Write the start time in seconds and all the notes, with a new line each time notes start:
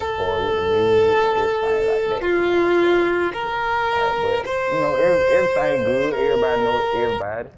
0.00 A4
2.21 F4
3.33 A#4
4.45 C5
6.11 A#4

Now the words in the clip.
As far with the music and everything like that. You know what I'm saying? Yeah. Like, but you know, every, everything good. Everybody know everybody.